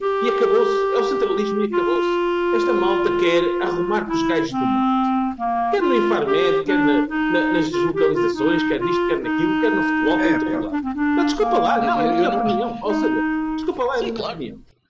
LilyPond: \new Staff \with { instrumentName = "clarinet" } { \time 4/4 \tempo 4 = 140 g'1 | f'1~ | f'4. e'4 c'4.~ | c'8 ais4 f'4 g'4 d'8~ |
d'8 dis'4. f'8 g'8 f'8 dis'8~ | dis'8 f'4 dis'2~ dis'8~ | dis'4 d'16 c'16 d'4 ais4.~ | ais2 dis'2 | }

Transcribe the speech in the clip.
e acabou-se, é o centralismo e acabou-se. Esta malta quer arrumar com os gajos do norte. Quer no Infarmed, quer na, na, nas deslocalizações, quer nisto, quer naquilo, quer no futebol, quer É, em todo pá. lado. Não, desculpa lá, não, é a Eu- minha eu não- opinião. Ó, desculpa lá, é a minha claro. opinião.